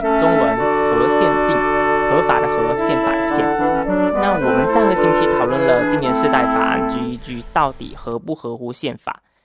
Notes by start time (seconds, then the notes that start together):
0.00 A3 C#4 A4 E5
0.56 D3 F#4 D5
2.76 E4 E5
3.00 C#3
3.27 D3 F#5
3.56 E3 D4
3.70 C#4
3.84 F#3 D4 D5
4.11 G#3 B3 B4
4.39 A3 C4 C5
4.67 E4 A4
4.93 D3 F4 B4
5.48 E3 E4 G#4
5.75 D4
6.00 A3 C4 E4 A4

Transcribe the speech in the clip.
中文合宪性，合法的合，宪法的宪。那我们上个星期讨论了《禁言世代法案》（GEG） 到底合不合乎宪法，